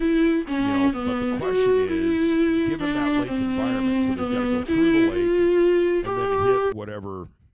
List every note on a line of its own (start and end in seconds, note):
0.00 0.45 E4
0.47 0.93 C#4
0.93 1.40 B3
1.41 1.87 F#4
1.88 2.79 E4
2.79 3.25 D4
3.26 4.17 C4
4.17 4.63 B3
4.68 5.11 E4
5.11 6.04 F4
6.05 6.72 G4